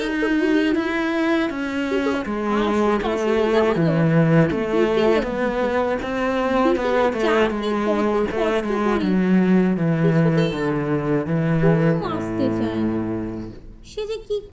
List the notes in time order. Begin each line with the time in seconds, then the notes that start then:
0.00 D#4
0.75 E4
1.50 C#4
2.25 G#3
3.01 A3
3.75 E3
4.50 A3
5.22 B3
6.02 C4
6.76 B3
7.13 A3
7.50 G#3
8.30 A3
8.63 G#3
9.01 F#3
9.76 E3
10.51 D3
11.26 E3
12.00 A2